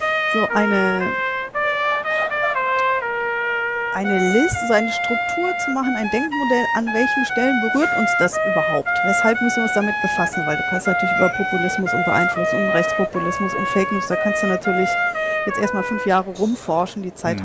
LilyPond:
\new Staff \with { instrumentName = "trumpet" } { \time 4/4 \tempo 4 = 119 dis''4 ais'4 c''4 d''4 | dis''8 d''8 c''4 ais'2 | fis''4 f''2~ f''8 fis''8 | gis''8 ais''4 gis''4 fis''4 f''8~ |
f''8 dis''4 f''4 fis''4 gis''8~ | gis''8 fis''4 f''4 fis''4 f''8~ | f''8 dis''4. cis''2 | dis''4 f''4 dis''8. cis''16 b'4 | }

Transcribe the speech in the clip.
so eine eine Liste, so eine Struktur zu machen, ein Denkmodell, an welchen Stellen berührt uns das überhaupt? Weshalb müssen wir uns damit befassen? Weil du kannst natürlich über Populismus und Beeinflussung, Rechtspopulismus und Fake News, da kannst du natürlich jetzt erstmal fünf Jahre rumforschen, die Zeit Mhm.